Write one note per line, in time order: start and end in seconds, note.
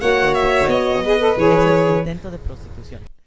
0.00 0.67 A#3
0.00 1.03 F#4
0.00 1.03 C#5
0.00 0.34 F#5
0.34 0.68 E5
0.67 1.35 B3
0.67 1.37 D#5
1.04 1.19 G#4
1.04 2.07 B4
1.19 1.36 A4
1.36 2.04 E3
1.36 2.05 G#4
1.36 2.07 C#5